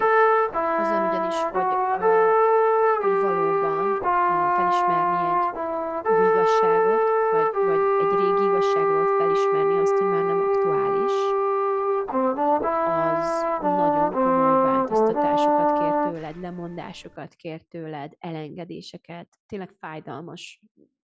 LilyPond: \new Staff \with { instrumentName = "trombone" } { \time 4/4 \tempo 4 = 119 a'4 e'2 fis'4 | a'2 g'2 | f'2. e'4 | a'2. g'4~ |
g'1~ | g'1 | c'8 d'8 e'2 d'4 | c'4. a8 d'2 | }